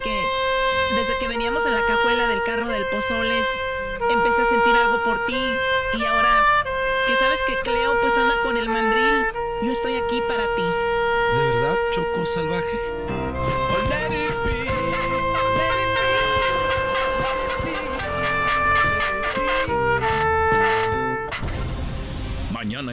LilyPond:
\new Staff \with { instrumentName = "oboe" } { \time 4/4 \tempo 4 = 90 c''2 ais'2 | c''2 ais'2 | c''4 d''4 c''4. ais'8~ | ais'4 a'4 ais'2~ |
ais'1 | c''4 ais'4 c''2~ | c''2. d''4~ | d''4 c''8 ais'8 a'2 | }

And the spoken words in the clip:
que desde que veníamos en la cajuela del carro del Pozoles, empecé a sentir algo por ti. Y ahora que sabes que Cleo pues anda con el mandril, yo estoy aquí para ti. ¿De verdad, Choco Salvaje? Mañana